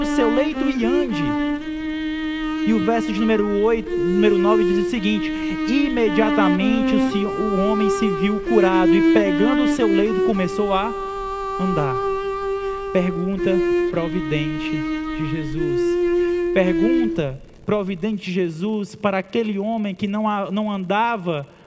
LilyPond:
\new Staff \with { instrumentName = "viola" } { \time 4/4 \tempo 4 = 112 d'4 c'8 f'8 d'4 dis'4~ | dis'2.~ dis'16 f'8.~ | f'4~ f'16 dis'2 d'8.~ | d'16 c'4 g'2~ g'8 f'16~ |
f'16 e'4 d'4 e'8 fis'8 g'8.~ | g'1~ | g'4 f'4 dis'2~ | dis'4 f'2 e'4 | }